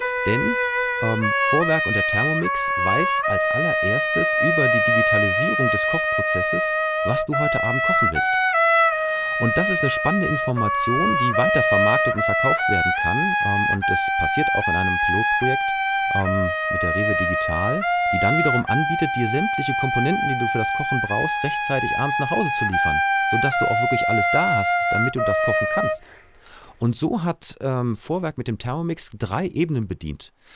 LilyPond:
\new Staff \with { instrumentName = "trumpet" } { \time 4/4 \tempo 4 = 74 b'4. cis''8 dis''4 cis''4 | dis''1~ | dis''4 e''4 fis''8 e''8 dis''4~ | dis''4 cis''4 dis''4 e''8 fis''8 |
gis''4 g''4 gis''4 g''4 | dis''2 f''4 g''4~ | g''2 gis''2 | g''4 f''2 dis''4 | }